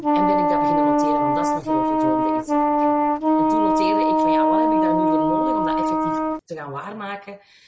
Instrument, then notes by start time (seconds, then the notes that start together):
saxophone
0.00 D4
1.62 D#4
2.44 D4
3.19 D#4